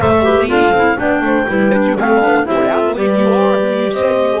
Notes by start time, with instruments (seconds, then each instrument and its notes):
0.00 double bass A3, clarinet A4 E5, horn C5
0.23 clarinet G4, horn B4
0.48 double bass D4, clarinet F4 F5, horn A4
0.70 double bass C4, clarinet E4
0.96 double bass B3, clarinet D4 G5, horn D5
1.21 double bass A3, horn C5
1.48 double bass G3, clarinet E4, horn B4
1.71 clarinet D4
1.98 double bass A3, clarinet C4 F5, horn A4
2.21 double bass B3, clarinet D4
2.45 double bass C4, clarinet E4 E5, horn G4
2.70 clarinet F4, horn A4
2.95 double bass G3, clarinet G4 D5, horn B4
3.92 double bass C4, horn C5, clarinet D#5